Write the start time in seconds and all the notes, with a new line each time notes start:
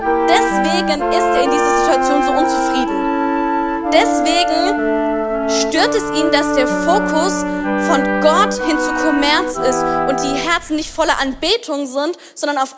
0.00 A#3 E4 G4 G5
0.49 G3
0.96 A3 F4 C5 F5
1.43 A#3 D5 G5
1.89 C4 C5
2.38 E4 A#4
2.85 C#4 A4 A5
3.82 D4 F5
4.31 D4
4.76 A3 E5
5.28 C#4
5.71 D3 D4 D5
6.68 F#3
7.61 G3 G4 B4
8.58 B3 D#4 F#4
9.53 E3 B3 E4 G4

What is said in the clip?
deswegen ist er in dieser Situation so unzufrieden. Deswegen stört es ihn, dass der Fokus von Gott hin zu Kommerz ist und die Herzen nicht voller Anbetung sind, sondern auf